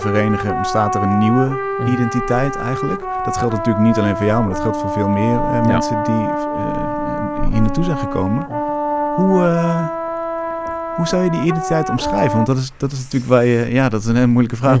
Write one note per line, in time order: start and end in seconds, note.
0.00 0.47 G4
0.47 1.47 F#4
1.49 2.99 G4
3.00 3.48 F#4
3.48 4.48 E4
4.50 7.50 D4
7.50 8.49 C#4
8.49 9.49 D4
9.50 11.48 E4
11.48 11.98 F#4
12.00 12.50 D4